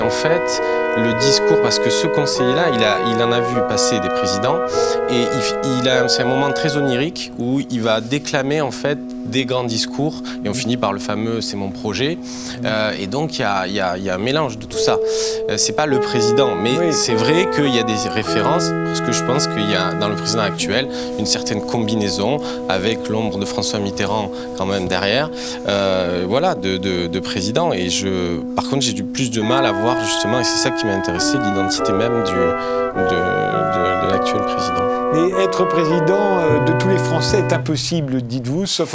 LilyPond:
<<
  \new Staff \with { instrumentName = "trumpet" } { \time 4/4 \tempo 4 = 51 b'2 cis''4 dis''4 | e''4 fis''4 dis''2~ | dis''1~ | dis''2.~ dis''8 e''8~ |
e''4. fis''2~ fis''8~ | fis''1~ | fis''4 gis''4. fis''8 e''4 | fis''8 e''8 d''4 cis''8 b'4. | }
  \new Staff \with { instrumentName = "horn" } { \time 4/4 fis'4 gis'8 b'4 ais'8 b'4~ | b'4 cis''4 b'2~ | b'1~ | b'1~ |
b'1~ | b'1~ | b'2. ais'8 b'8 | cis''4. b'8 ais'4 fis'4 | }
  \new Staff \with { instrumentName = "trombone" } { \time 4/4 dis'2 fis'2 | gis'4 fis'2.~ | fis'1~ | fis'4. gis'4 a'8 fis'8 gis'8~ |
gis'4. dis'2~ dis'8~ | dis'1~ | dis'4 e'4. fis'8 g'4 | fis'2 e'8 d'4. | }
  \new Staff \with { instrumentName = "tuba" } { \time 4/4 b8 ais8 gis4 fis4 b4 | ais8 gis8 ais4 b2~ | b1~ | b8 a4 gis4 b4 e8~ |
e4. b2~ b8~ | b1~ | b4 e'4. d'8 cis'8 b8 | ais8 fis8 b4 fis4 b,4 | }
>>